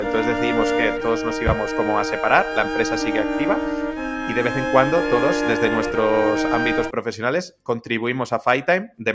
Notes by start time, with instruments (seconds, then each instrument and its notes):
0.00 bassoon A#3, cello D4, clarinet A#4, violin F5
1.00 cello D#4, bassoon D#4, violin G5
2.96 bassoon D4
3.95 bassoon C4, clarinet C5, violin G#5
4.92 bassoon D4, cello F4, clarinet A#4
5.92 cello D#4, bassoon D#4, violin G5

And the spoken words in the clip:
Entonces decidimos que todos nos íbamos como a separar, la empresa sigue activa y de vez en cuando todos, desde nuestros ámbitos profesionales, contribuimos a Fight Time de